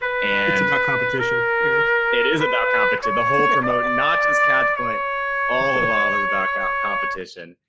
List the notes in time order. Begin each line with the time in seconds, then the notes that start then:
0.01 B4
1.18 A#4
2.39 B4
3.02 C#5
3.63 D5
4.76 C#5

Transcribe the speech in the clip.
And it's about competition, Aaron. It is about competition. The whole promote, not just catch of all is about competition.